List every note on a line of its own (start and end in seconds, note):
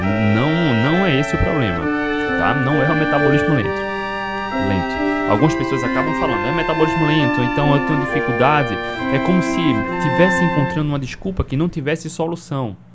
0.00 1.80 C#4
0.00 0.90 A#4
0.00 1.81 E5
0.00 1.79 G5
0.94 2.70 A4
1.80 2.25 D4
1.80 4.50 D5
1.80 2.69 F#5
2.27 2.70 C4
2.69 3.15 A#3
2.69 3.59 D4
2.69 3.58 G5
3.18 3.59 A3
3.59 4.48 G3
3.59 5.83 G4
3.59 5.41 A#5
4.50 4.96 C4
4.50 5.39 E5
4.96 5.40 D4
5.39 5.82 E4
5.39 7.18 C5
5.39 6.06 B5
5.82 6.27 C4
5.82 6.06 F4
6.06 6.29 G4
6.06 6.26 A#5
6.26 6.73 F4
6.26 8.93 F4
6.26 8.05 A5
6.74 7.18 E4
7.18 7.62 D4
7.18 8.98 D5
7.62 8.07 C4
8.07 8.99 A#3
8.07 9.86 G5
8.93 9.83 E4
8.93 10.77 C5
9.00 9.87 C4
9.87 10.77 F3
9.87 10.76 C4
9.87 10.80 A5